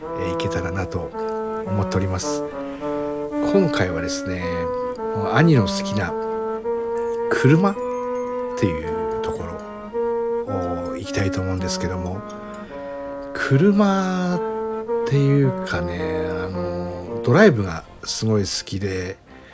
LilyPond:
\new Staff \with { instrumentName = "bassoon" } { \time 4/4 \tempo 4 = 109 e2 a4 fis4 | d8 cis8 d4 d'4 cis'4 | b4 a4 g4 a4 | ais2 b2 |
a4 gis4 ais4 c'4 | cis'4 fis4 gis4 cis4~ | cis2 a4 ais8 gis8 | fis8 f8 dis4 f4 ais,4 | }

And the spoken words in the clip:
えー、いけたらなと思っております。今回はですねもう兄の好きな車っていうところを行きたいと思うんですけども車ってていうかねあのドライブがすごい好きで